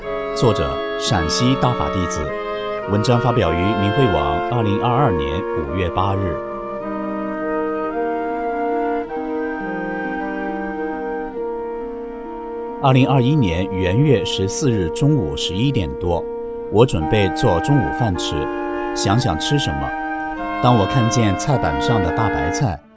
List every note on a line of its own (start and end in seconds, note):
0.00 1.12 C#3
0.00 1.13 G#4
0.00 2.26 C#5
0.00 1.14 E5
1.12 2.25 F#3
1.12 2.25 A4
1.12 3.40 D#5
2.25 3.40 G#3
2.25 2.82 G#4
2.25 2.81 C5
2.81 3.38 F#4
2.81 3.38 A#4
3.39 4.53 A3
3.39 6.80 F4
3.39 4.52 C5
3.39 4.52 F5
4.52 5.64 A#3
4.52 20.35 A#4
4.52 5.65 C#5
5.64 6.77 G#3
5.64 6.79 D5
6.79 7.37 G3
6.79 8.49 D#4
6.79 7.90 D#5
7.38 7.92 D#3
7.90 9.05 A#3
7.90 9.04 F5
8.49 9.05 D4
9.05 9.62 D#3
9.05 11.30 D#4
9.05 11.33 G5
9.62 10.18 F3
10.18 10.74 G3
10.75 11.31 D#3
11.30 16.98 A#3
11.30 16.96 D4
11.30 16.98 F5
16.97 18.10 D#4
16.97 18.11 D#4
16.97 18.11 G5
18.11 19.25 D4
18.11 19.23 F4
18.11 19.21 G#5
19.21 21.50 D#4
19.21 20.38 D#4
19.21 20.34 G5
20.35 21.49 G#3
20.35 21.49 C5
20.35 22.63 F5
21.49 22.62 A#3
21.49 22.63 D4
21.49 22.07 A#4
22.07 22.63 G#4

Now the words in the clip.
作者：陕西大法弟子，文章发表于明慧网，二零二二年五月八日。二零二一年元月十四日中午十一点多，我准备做中午饭吃，想想吃什么。当我看见菜板上的大白菜，